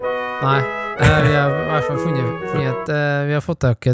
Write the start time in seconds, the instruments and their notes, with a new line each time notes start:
0.00 tuba B3, trombone F#4, horn B4, trumpet D#5
0.49 tuba G#3, trombone G#4, trumpet E5
0.94 tuba A#3, trombone F#4, horn C#5, trumpet F#5
1.20 trumpet E5
1.45 tuba B3, trumpet D#5
1.67 trombone G#4, horn B4
1.81 trombone A4
1.91 tuba E3, trombone G#4, trumpet C#5
2.38 tuba F#3, trombone F#4, horn A#4
2.65 trombone E4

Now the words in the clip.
Nei. Eh, vi har i hvert fall funnet, funnet et eh, Vi har fått tak i